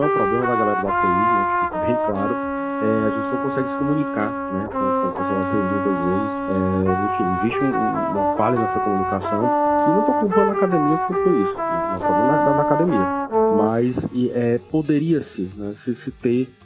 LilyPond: \new Staff \with { instrumentName = "trombone" } { \time 4/4 \tempo 4 = 140 g'4 fis'4 f'2 | dis'4 cis'2.~ | cis'2. c'4 | cis'1 |
fis'4. g'8 fis'8 e'8 d'8 e'8 | fis'4. e'8 d'2 | a'8 g'8 fis'4 g'4 e'4 | d'2 cis'4 a4 | }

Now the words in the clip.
é o problema da galera da TI, né, bem claro, é, a gente não consegue se comunicar né, com, com o pessoal da TI muitas vezes. É, enfim, existe um, uma falha nessa comunicação e não estou culpando a academia por, por isso, não, é problema da, da, academia. Mas é, poderia-se né, se, se, ter